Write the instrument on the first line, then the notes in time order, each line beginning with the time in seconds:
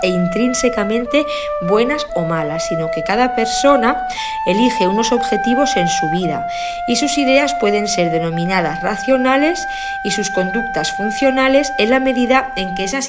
flute
0.00 E5
1.04 D5
2.08 E5
3.10 F#5
4.15 A5
5.15 G5
6.20 F5
8.30 G5